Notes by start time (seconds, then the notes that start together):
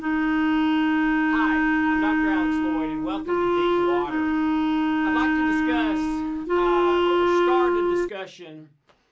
0.00 D#4
3.25 F4
4.07 D#4
6.46 F4